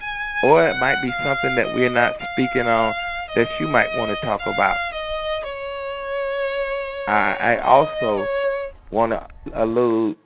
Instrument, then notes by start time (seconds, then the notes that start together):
violin
0.00 G#5
0.55 F#5
1.07 F5
1.62 D#5
2.19 F5
3.28 D#5
4.39 F5
4.92 D#5
5.43 C#5
7.62 D#5
8.17 C#5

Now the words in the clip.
or it might be something that we're not speaking on that you might want to talk about. I, also want to allude